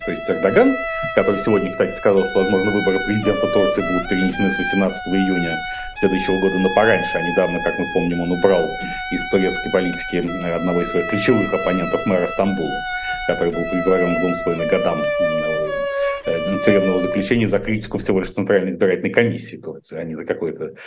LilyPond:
\new Staff \with { instrumentName = "violin" } { \time 4/4 \tempo 4 = 111 e''1 | fis''2 d''4 e''8 fis''8 | g''4 fis''2 gis''4~ | gis''2. fis''4~ |
fis''2. e''4~ | e''2. fis''4~ | fis''4 e''2 d''4~ | d''4 cis''4 d''2 | }